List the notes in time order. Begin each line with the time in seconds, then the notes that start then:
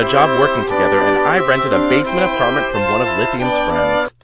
0.00 C4 E4 G4 C5
0.68 B3 D4 D5
1.34 C4 E5
1.70 D4 F5
2.03 E4 C5 G5
2.41 G4
2.73 F4 A5
3.06 E4
3.38 B3 D4 D5 G5
3.74 F5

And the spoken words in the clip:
a job working together, and I rented a basement apartment from one of Lithium's friends.